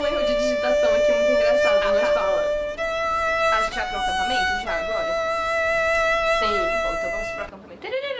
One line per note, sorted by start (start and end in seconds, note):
0.00 2.77 D5
2.77 3.70 E5
3.72 4.65 F#5
4.65 7.47 E5